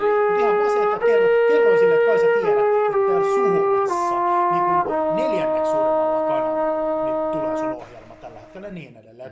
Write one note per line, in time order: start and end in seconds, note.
0.00 0.97 G#4
1.01 2.43 A#4
2.43 2.92 G#4
2.92 3.88 G4
3.88 4.85 F4
4.88 7.78 D#4